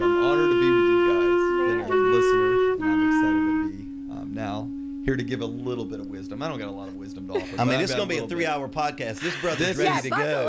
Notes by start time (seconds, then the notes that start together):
0.00 F4
1.88 F#4
2.77 D#4
3.69 C#4